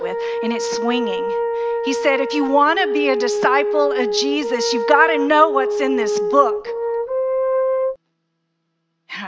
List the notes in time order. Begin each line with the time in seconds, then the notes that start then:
0.00 A#4
2.65 G#4
4.41 A#4
5.29 G#4
6.65 A#4
7.07 C5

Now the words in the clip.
with, and it's swinging. He said, if you want to be a disciple of Jesus, you've got to know what's in this book. And